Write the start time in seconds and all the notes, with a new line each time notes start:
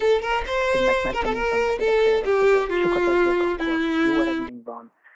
0.00 A4
0.22 A#4
0.46 C5
1.13 A#4
1.24 A4
1.34 A#4
1.79 A4
2.24 G4
2.69 F4
3.59 E4